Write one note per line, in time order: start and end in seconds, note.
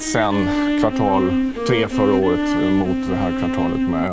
0.00 0.30 D#4
0.30 0.89 D4
0.89 1.52 C4
1.56 1.87 A#3
1.90 2.22 C4
2.22 2.84 D4
2.84 4.08 C4